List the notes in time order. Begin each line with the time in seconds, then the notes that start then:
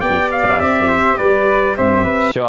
0.00 B3 G4 D5 G5
0.31 F5
0.60 C4 E5
0.88 C5
1.17 G3 B4 D5
1.76 C4 C5 E5
2.03 B4